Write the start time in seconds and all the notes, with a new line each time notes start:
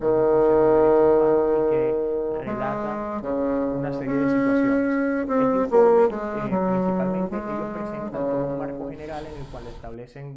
0.00 D#3
2.45 G#3
3.21 C#3
4.05 C#4
5.27 C4
5.70 A#3
6.09 G#3
6.49 F#3
7.30 G#3
8.11 C#3